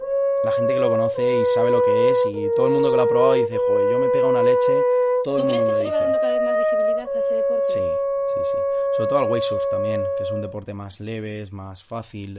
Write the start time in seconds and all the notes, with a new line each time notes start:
0.00 C#5
1.14 B4
2.33 A#4
3.51 B4
5.27 C#5
5.84 D#5
7.04 C#5